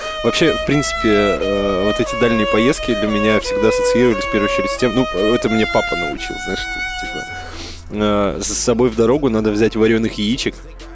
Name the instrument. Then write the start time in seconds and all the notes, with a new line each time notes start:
violin
0.00 D#5
0.70 E5
1.41 D#5
2.06 C#5
2.76 D#5
3.08 C#5
3.43 B4
4.11 C#5
4.78 D#5
5.45 F5
6.17 F#5